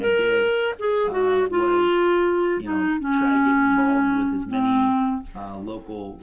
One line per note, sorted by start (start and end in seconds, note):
0.00 0.74 A#4
0.78 1.10 G#4
1.10 1.47 F#4
1.49 2.61 F4
2.63 2.99 D#4
2.99 4.47 C#4
4.47 5.22 C4